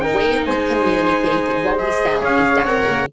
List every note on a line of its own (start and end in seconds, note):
0.00 1.78 D#4
0.00 0.46 D#4
0.00 0.46 A#4
0.00 0.44 G5
0.45 2.21 G#3
0.45 2.20 C5
0.45 1.76 G#5
1.77 2.66 G#4
1.77 2.21 D#5
2.20 2.63 C#4
2.20 3.06 C#5
2.20 2.65 F5
2.63 2.85 C4
2.63 3.06 A#4
2.63 3.06 F#5
2.88 3.06 A#3